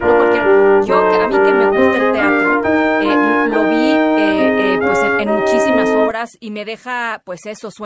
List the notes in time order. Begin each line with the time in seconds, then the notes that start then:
0.00 A#3 D4 F4 A#4
0.43 G3 G4
0.86 F#3 D#4 A4 C5
1.28 G3 D4 G4 A#4
1.71 C4 D#5
1.97 G#4 C5
2.17 D4 G4 A#4 F5
2.43 F4
2.63 D#4 G5
3.04 D4 F4 G#5
3.51 D#4 G5
4.37 C4 G#4 D#5
4.80 C#4 F5
5.24 D#4 G4 D#5
5.67 C4 A4